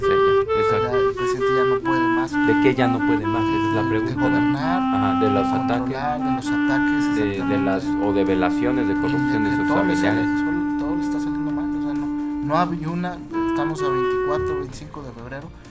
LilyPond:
\new Staff \with { instrumentName = "clarinet" } { \time 4/4 \tempo 4 = 131 g'4 a'4 g'8 fis'8 g'4 | e'4 d'4 c'8 d'8 e'4~ | e'4 d'4 c'2~ | c'4 b8 c'8 d'2 |
cis'4 d'2.~ | d'1~ | d'1~ | d'4 e'4 fis'2 | }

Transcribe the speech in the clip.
Sí, ya, exacto. el presidente ya no puede más. ¿De qué ya no puede más? Esa es la pregunta. De gobernar, Ajá, de los ataques. de los ataques, de, de, las o de velaciones, de corrupción de, sus familiares. todo le está saliendo mal, o sea, no, no hay una, estamos a 24, 25 de febrero